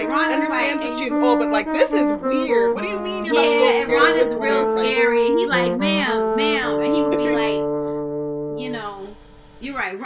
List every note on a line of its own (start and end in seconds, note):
0.00 1.08 D#4
1.08 1.63 D4
1.64 1.89 D#4
1.89 2.17 D4
2.21 2.47 C4
2.47 2.74 A#3
2.74 3.29 G#3
3.29 3.84 A#3
3.86 4.40 D#3
4.40 4.93 A3
4.93 5.48 A#3
5.50 5.77 F3
5.78 6.04 G3
6.04 6.59 A3
6.61 8.81 D3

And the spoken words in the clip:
like Ron understands like, that she's you- old, but like this is weird. What do you mean you're about to go yeah, and Ron is real woman? Like, scary. He like, ma'am, ma'am, and he would be like, you know, you're right.